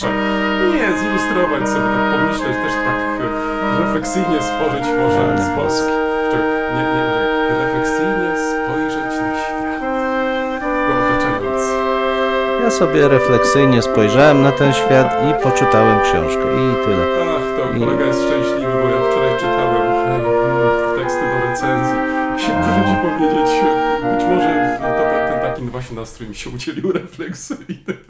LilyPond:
<<
  \new Staff \with { instrumentName = "flute" } { \time 4/4 \tempo 4 = 75 dis''4 c''4 dis''4 c''4 | dis''4 f''2 g''4~ | g''1~ | g''2~ g''16 e''4.~ e''16~ |
e''16 d''4 e''4 f''4 g''8.~ | g''16 e''2 d''4 e''8.~ | e''16 f''4 d''4 g''4.~ g''16 | f''8 g''16 gis''16 g''4 f''4 dis''4 | }
  \new Staff \with { instrumentName = "oboe" } { \time 4/4 ais'4 gis'4 ais'4 gis'4 | ais'4 c''4 ais'2~ | ais'1~ | ais'16 c''4 d''4 c''4.~ c''16~ |
c''16 d''4 c''2 d''8.~ | d''16 c''2 ais'4 c''8.~ | c''4~ c''16 ais'4 gis'8. g'4 | c''4 ais'4. gis'8 g'4 | }
  \new Staff \with { instrumentName = "clarinet" } { \time 4/4 dis'1~ | dis'2 d'4 dis'4~ | dis'1~ | dis'4~ dis'16 d'4 g'4.~ g'16~ |
g'2~ g'16 a'4 g'8.~ | g'2~ g'16 f'4 g'8.~ | g'16 f'2~ f'8. dis'4~ | dis'2 d'4 ais4 | }
  \new Staff \with { instrumentName = "bassoon" } { \time 4/4 g4 gis4 g4 gis4~ | gis8 g8 gis4 ais4 dis4~ | dis2.~ dis16 dis'8.~ | dis'16 c'4 b4 c'4.~ c'16~ |
c'16 b4 c'8 b8 a4 b8.~ | b16 c'2 cis'4 c'8 ais16~ | ais16 a4 ais4 b8. c'4 | gis4 ais4 ais,4 dis4 | }
>>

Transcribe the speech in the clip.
Tak, tak. Nie, zilustrować sobie, tak pomyśleć, też tak e, refleksyjnie spojrzeć może Rany boskie. Czekaj, nie, nie. Refleksyjnie spojrzeć na świat. Go otaczający. Ja sobie refleksyjnie spojrzałem na ten świat i poczytałem książkę i tyle. Ach, to I- kolega jest szczęśliwy, bo ja wczoraj czytałem e, mm, teksty do recenzji i O. muszę ci powiedzieć, być może to te- ten taki właśnie nastrój mi się udzielił refleksyjny.